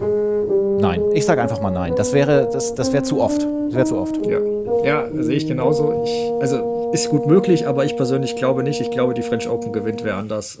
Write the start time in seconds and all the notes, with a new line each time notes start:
0.00 G#3
0.48 G3
0.94 G#3
1.40 C#4
1.87 B3
2.31 A#3
2.81 C4
3.25 D4
3.74 D#4
4.19 G#3
4.66 A#3
5.10 D#3
5.59 A#3